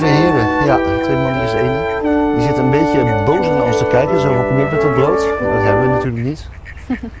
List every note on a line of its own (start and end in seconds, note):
0.00 0.64 D#4
0.00 0.67 F#4
0.00 0.35 C5
0.00 0.67 A5
0.36 1.36 B4
0.64 1.32 E4
0.64 1.02 G4
0.64 2.02 G5
1.02 2.03 E4
1.34 2.00 C#4
1.34 3.38 A4
2.00 3.02 D4
2.00 4.72 D4
2.00 4.06 F#5
3.06 3.37 C#4
3.37 3.69 B3
3.37 4.73 B4
3.69 4.03 A3
4.06 4.70 G3
4.06 5.05 E5
4.70 5.37 A3
4.70 5.40 C#4
4.70 5.39 A4
5.05 6.05 D5
5.38 6.05 B3
5.38 6.05 D4
5.38 6.05 G4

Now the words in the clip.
Twee heren. Ja, twee mannetjes ene. Die zitten een beetje bozer naar ons te kijken. Zo van, kom op met dat brood. Maar dat hebben we natuurlijk niet.